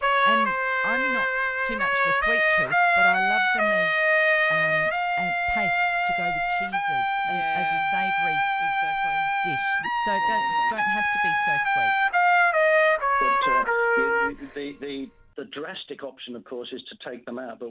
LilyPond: \new Staff \with { instrumentName = "trumpet" } { \time 4/4 \tempo 4 = 134 cis''4 c''2. | cis''4 dis''4 f''4 fis''4 | dis''2. f''4~ | f''2. g''4~ |
g''1~ | g''2 ais''2 | gis''2 g''4 f''4 | dis''4 cis''4 c''8 ais'4. | }